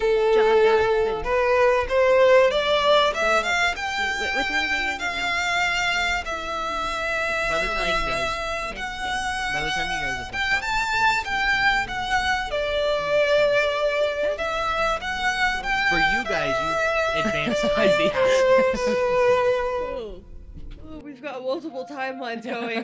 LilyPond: \new Staff \with { instrumentName = "violin" } { \time 4/4 \tempo 4 = 96 a'2 b'4 c''4 | d''4 e''8 f''8 g''2 | f''2 e''2~ | e''2 fis''2~ |
fis''8 g''8 a''4 g''4 fis''4 | d''2. e''4 | fis''4 g''4 e''2 | d''4 c''4 b'2 | }